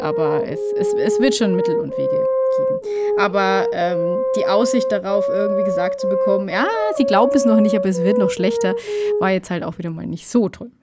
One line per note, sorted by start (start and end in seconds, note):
0.00 0.47 A#4
0.49 1.39 G#4
1.39 1.86 A#4
1.88 2.82 C5
2.82 3.29 G#4
3.30 3.77 A#4
3.78 5.05 C5
5.05 5.97 C#5
5.97 6.45 C5
6.49 6.72 C#5
6.73 6.94 D#5
6.94 7.89 C#5
7.91 8.36 B4
8.36 8.83 A#4
8.84 9.31 G#4